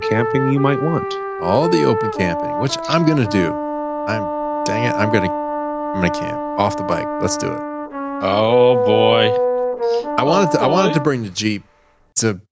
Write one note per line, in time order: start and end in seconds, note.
0.00 0.54 A4
0.55 1.61 G4
1.61 2.14 A4
2.14 2.67 D4
2.67 3.21 E4
3.22 7.90 D4
7.90 8.44 C#4
8.44 9.76 B3
9.76 10.02 A#3
10.02 11.09 D4